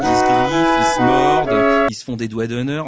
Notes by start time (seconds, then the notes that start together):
0.00 D#4 F#4 B4 F#5
0.47 E4 G#5
0.96 D#4 F#4 F#5
1.44 C#4 G#4 C#5 E5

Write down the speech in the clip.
Ils se griffent, ils se mordent, ils se font des doigts d'honneur.